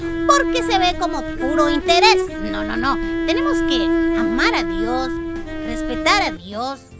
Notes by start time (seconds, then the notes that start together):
0.00 E4
0.91 D#4
1.38 E4
1.81 F#4
2.28 D#4
2.73 E4
5.45 D#4